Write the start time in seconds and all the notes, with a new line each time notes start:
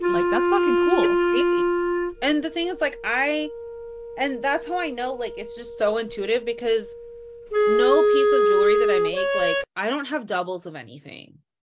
0.00 F4
2.11 A#4
7.50 G#4
9.12 C#5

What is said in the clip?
Like that's fucking cool. Crazy. And the thing is like i and that's how i know like it's just so intuitive because no piece of jewelry that i make like i don't have doubles of anything